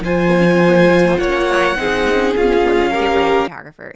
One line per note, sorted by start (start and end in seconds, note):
0.00 1.15 F3
0.00 1.76 F4
0.00 1.19 C5
0.00 1.17 G#5
1.17 1.76 A#3
1.17 1.77 C#5
1.17 2.32 F#5
1.76 2.34 C4
1.76 2.34 D#4
1.76 2.90 G#4
2.35 3.48 C#4
2.35 2.93 F4
2.35 3.48 F5
2.90 3.48 G4
2.90 3.48 A#4